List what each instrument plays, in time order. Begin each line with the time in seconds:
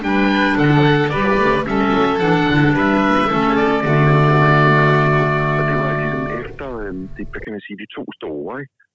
0.00 double bass G3, clarinet D4, oboe G5
0.06 violin B4
0.57 double bass D3, violin A4, oboe F#5
1.09 double bass G3, clarinet G4, violin B4, oboe D5
1.37 double bass A3
1.64 double bass G3, clarinet C#4, violin A4, oboe E5
1.93 double bass F#3
2.18 double bass E3, clarinet D4, oboe F#5
2.50 double bass D3
2.73 double bass G3, violin B4, oboe E5
3.28 double bass A3, clarinet C#4, violin A4
3.56 oboe D5
3.83 double bass D3, clarinet A3, violin F#4